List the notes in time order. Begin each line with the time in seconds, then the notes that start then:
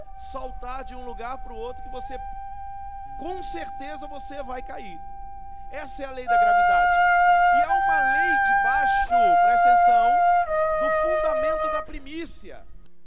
0.00 G5
6.26 F5
7.67 G5
9.08 F5
10.46 D#5